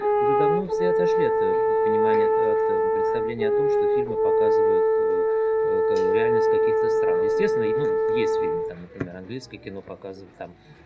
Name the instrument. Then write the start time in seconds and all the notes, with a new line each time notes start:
horn
0.00 G#4
0.68 A4
3.38 G#4
4.06 A4